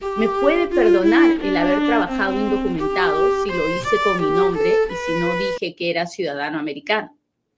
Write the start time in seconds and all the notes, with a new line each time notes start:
0.01 G4
0.71 F4
1.02 E4
1.41 D4
2.06 C4
2.79 G4
3.48 C5
3.84 D5
4.18 G4
4.54 A4
4.89 B4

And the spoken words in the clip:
me puede perdonar el haber trabajado indocumentado si lo hice con mi nombre y si no dije que era ciudadano americano.